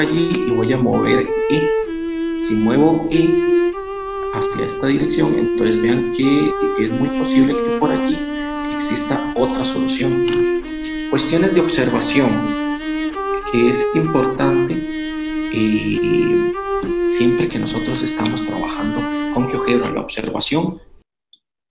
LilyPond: \new Staff \with { instrumentName = "viola" } { \time 4/4 \tempo 4 = 96 fis'4. g'8 a'4 e'4~ | e'4 f'4 g'2 | f'2 g'4 c'4 | ais8 c'8 d'2 c'4 |
f'4 dis'2 d'4~ | d'8 dis'8 g'8 gis'4 g'8 f'8 dis'8~ | dis'4. f'4 g'8 f'4 | dis'2 d'4 g'4 | }